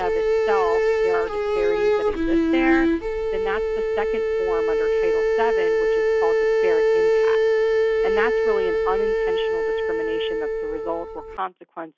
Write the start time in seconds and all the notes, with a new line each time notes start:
0.00 A4
1.28 G#4
2.15 E4
3.00 A4